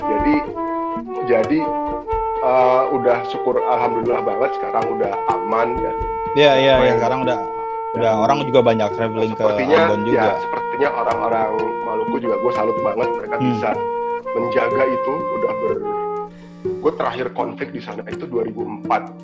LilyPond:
\new Staff \with { instrumentName = "saxophone" } { \time 4/4 \tempo 4 = 118 d'4 e'4 fis'4 d'4 | a'4 g'2 a'4 | g'2 a'2~ | a'1~ |
a'2. ais'4~ | ais'1 | c''4. ais'8 gis'4 ais'4 | c''2. gis'4 | }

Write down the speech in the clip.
Jadi jadi uh, udah syukur alhamdulillah banget sekarang udah aman dan Iya iya iya sekarang udah udah orang juga banyak traveling ke Ambon juga. Ya, sepertinya orang-orang Maluku juga gue salut banget mereka hmm. bisa menjaga itu udah ber gue terakhir konflik di sana itu 2004